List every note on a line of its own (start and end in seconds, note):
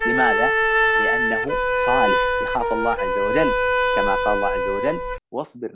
0.00 1.46 A4
1.48 2.59 B4
2.60 2.97 A#4
2.97 5.18 B4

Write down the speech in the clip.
لماذا؟ لأنه صالح. يخاف الله عز وجل. كما قال الله عز وجل واصبر